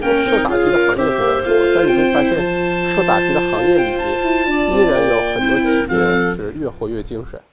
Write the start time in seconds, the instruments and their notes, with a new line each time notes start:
0.00 tuba A#3, viola C#4, clarinet A#4, oboe G5
0.25 tuba C4, viola D#4
0.47 tuba C#4, viola F4, clarinet G#4, oboe F5
0.72 clarinet A#4
0.95 tuba C4, viola G4, clarinet C5, oboe E5
1.19 tuba A#3
1.42 tuba A3, viola F4, oboe F5
1.86 tuba C4, oboe G5
2.12 viola E4
2.35 tuba F3, viola F4, oboe A5
3.54 tuba F4
3.77 oboe G5
3.98 oboe A5
4.22 tuba E4
4.45 tuba D4, clarinet D5
4.70 tuba C4
4.94 tuba A#3, oboe G5
5.37 tuba C4, viola E4, clarinet C5
5.64 clarinet A#4
5.86 tuba F3, viola C4, clarinet A4, oboe F5